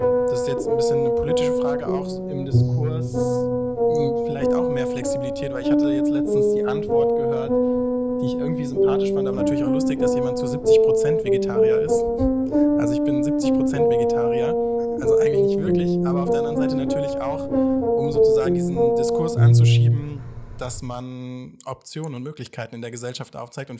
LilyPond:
\new Staff \with { instrumentName = "tuba" } { \time 4/4 \tempo 4 = 96 b4 ais4 b4 fis4 | b,4 b4 ais4 b4 | cis'4 d'4 gis4 ais4 | b2 g4 d'8 c'8 |
b4 a4 g8 a8 ais8 c'8 | d'4. c'8 ais2 | a8 g8 f4 ais8 c'8 cis'4 | c'8 ais8 a8 f8 ais4 ais,4 | }